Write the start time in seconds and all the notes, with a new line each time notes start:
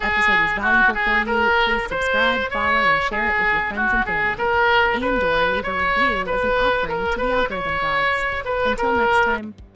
0.00 G#4
0.61 F#4
0.94 G#4
1.26 A#4
1.90 C5
2.50 C#5
3.11 G#4
3.76 F#4
4.05 G#4
4.38 A#4
5.01 B4
5.62 C#5
6.26 B4
6.88 A#4
7.17 B4
7.50 C#5
8.45 B4
8.77 A#4